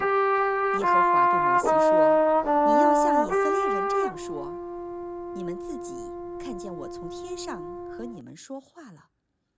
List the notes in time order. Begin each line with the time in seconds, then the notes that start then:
0.00 G4
0.81 F4
1.65 D#4
2.44 D4
3.30 G4
4.12 F4